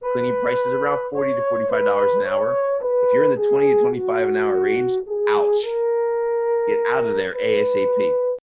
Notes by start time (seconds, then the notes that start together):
0.01 B4
1.13 C#5
1.69 B4
2.24 C#5
2.81 B4
3.36 G#4
3.92 F#4
5.06 G#4
5.63 A#4
7.32 B4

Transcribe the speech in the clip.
cleaning prices around 40 to $45 an hour. If you're in the 20 to 25 an hour range, ouch. Get out of there ASAP.